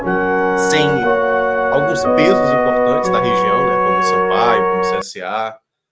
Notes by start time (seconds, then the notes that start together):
0.00 F#3 C#4 A#4 F#5
1.01 A#3 F#4 C#5
2.04 B3 D#5
2.55 B4
3.03 F#3 C#5
4.02 A#4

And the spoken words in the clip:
sem alguns pesos importantes da região, né, como o Sampaio, como o CSA,